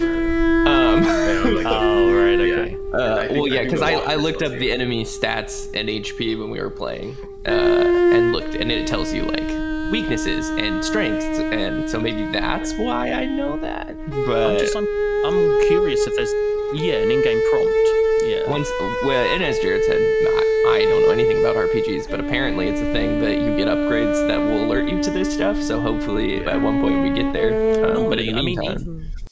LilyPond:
\new Staff \with { instrumentName = "viola" } { \time 4/4 \tempo 4 = 68 e'2 f'4 g'4~ | g'1~ | g'8 f'4 dis'2~ dis'8~ | dis'1 |
gis'2. a'4~ | a'4 b'4 a'2~ | a'4 d'2.~ | d'2 cis'4 a4 | }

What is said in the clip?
I don't. Um, Yeah, like, Oh right, Yeah. okay. uh, think- well, yeah, because the I, I looked up the enemy stats and HP when we were playing, uh, and looked, and it tells you like weaknesses and strengths, and so maybe that's why I know that. But I'm just I'm I'm curious if there's yeah an in-game prompt. Yeah. Once, well, and as Jared said, I, I don't know anything about RPGs, but apparently it's a thing that you get upgrades that will alert you to this stuff. So hopefully Yeah. at one point we get there. Um, but Normally, in the I mean, even,